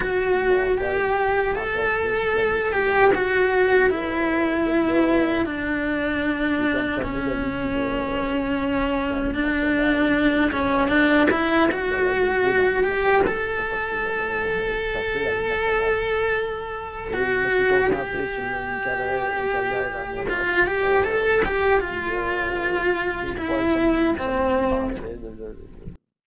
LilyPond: \new Staff \with { instrumentName = "cello" } { \time 4/4 \tempo 4 = 77 fis'4 g'4 a'4. g'8 | fis'4 e'2 d'4~ | d'4 cis'2. | d'4. cis'8 d'8 e'8 fis'4~ |
fis'8 g'8 a'2.~ | a'2 fis'4 g'4~ | g'2 f'8 g'8 a'8 g'8 | f'2 e'4 c'4 | }